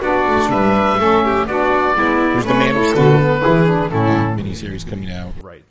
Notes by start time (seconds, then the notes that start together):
0.00 B3 D4 F#4 D5
0.26 A3
0.50 G3 B4 E5
0.97 A3 C#4 A4
1.24 G4
1.46 B3 D4 F#4 D5
1.94 G#3 B3 E4
2.42 A3 C#4 B4 C#5
2.68 E4 A4
2.94 D3 F#4 B4
3.18 B3
3.42 E3 E4 G#4
3.65 D4
3.89 A2 C#4 E4 A4